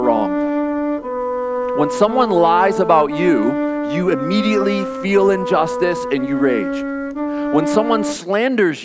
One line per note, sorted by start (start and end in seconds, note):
0.00 1.01 D4
1.01 2.03 B3
2.05 3.06 A3
3.08 4.04 D4
4.04 5.06 C4
5.12 6.13 B3
6.14 7.14 C#4
7.14 8.15 D4